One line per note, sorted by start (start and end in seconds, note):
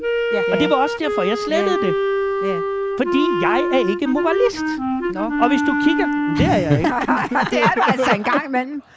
0.00 1.00 A#4
1.01 1.51 G#4
1.52 3.02 G4
3.02 4.01 F4
4.01 4.14 D#4
4.14 4.26 F4
4.26 4.51 G4
4.52 4.77 D#4
4.77 5.00 C4
5.00 5.12 F4
5.13 5.25 D#4
5.26 6.76 D4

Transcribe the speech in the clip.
Ja. Og det var også derfor, jeg slettede det. Ja. Fordi jeg er ikke moralist. Nå. Og hvis du kigger... Det er jeg ikke. det er du altså en gang imellem.